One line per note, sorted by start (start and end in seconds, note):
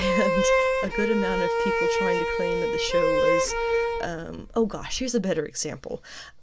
0.00 0.87 C5
0.90 2.89 A#4
2.89 3.47 C5
3.47 4.05 A#4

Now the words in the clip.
and a good amount of people trying to claim that the show was um, oh gosh, here's a better example.